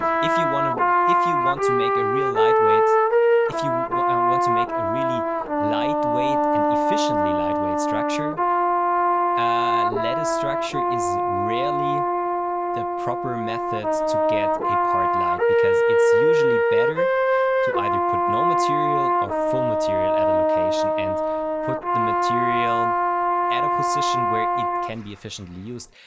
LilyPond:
\new Staff \with { instrumentName = "trombone" } { \time 4/4 \tempo 4 = 77 e'4 f'4 g'4 a'4 | ais'8 e'8 f'4 e'4 d'4~ | d'2~ d'8. f'4~ f'16~ | f'8. e'4 f'2~ f'16~ |
f'4.~ f'16 dis'4 f'4 ais'16~ | ais'4.~ ais'16 c''4 f'4~ f'16~ | f'8. dis'2.~ dis'16 | f'1 | }